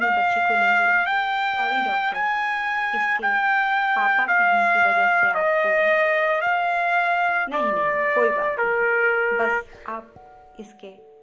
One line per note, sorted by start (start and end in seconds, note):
0.00 1.06 F5
1.06 2.13 G5
2.13 3.20 G#5
3.21 4.27 G5
4.27 5.34 F5
5.34 6.41 D#5
6.41 7.48 F5
7.52 8.57 D5
8.57 9.64 A#4